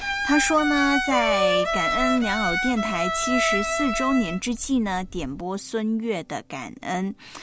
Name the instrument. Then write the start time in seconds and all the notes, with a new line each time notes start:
violin
0.00 G5
0.58 F#5
1.11 D5
1.65 E5
2.21 F#5
2.76 E5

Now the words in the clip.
他说呢，在感恩良友电台七十四周年之际呢，点播孙悦的感恩。